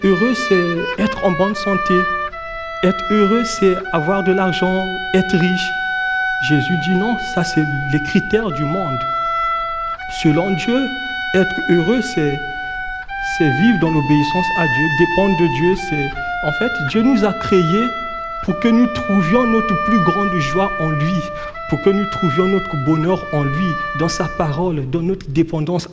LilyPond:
\new Staff \with { instrumentName = "oboe" } { \time 4/4 \tempo 4 = 78 d''4 b'16 c''16 cis''8 d''4 e''4~ | e''4 fis''2.~ | fis''2. e''4~ | e''4 fis''2.~ |
fis''4 g''4 a''2~ | a''8 g''8 f''4 e''2 | d''1 | e''2 d''2 | }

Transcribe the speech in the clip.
heureux, c'est être en bonne santé. Être heureux, c'est avoir de l'argent, être riche. Jésus dit non, ça c'est les critères du monde. Selon Dieu, être heureux, c'est vivre dans l'obéissance à Dieu, dépendre de Dieu. En fait Dieu nous a créés pour que nous trouvions notre plus grande joie en lui pour que nous trouvions notre bonheur en lui, dans sa parole, dans notre dépendance